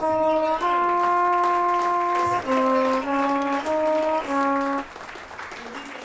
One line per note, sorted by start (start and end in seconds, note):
0.00 0.61 D#4
0.61 2.43 F4
2.44 3.03 C4
3.03 3.63 C#4
3.63 4.24 D#4
4.25 4.85 C#4